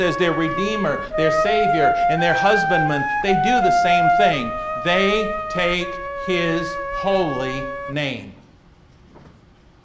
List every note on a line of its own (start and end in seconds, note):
0.01 1.09 C#5
1.10 1.45 D#5
1.45 2.17 F5
2.17 2.87 G5
2.87 3.23 G#5
3.25 3.60 F#5
3.60 4.31 F5
4.31 5.76 D#5
5.79 7.93 C#5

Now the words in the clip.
as their Redeemer, their Savior, and their husbandman, they do the same thing. They take his holy name.